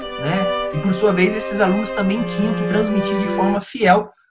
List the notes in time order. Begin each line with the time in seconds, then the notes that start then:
0.00 B3 G4 D5
0.71 C4 C5 D#5
2.15 F3 G#4 D5
2.87 G3 G4 B4
3.24 F4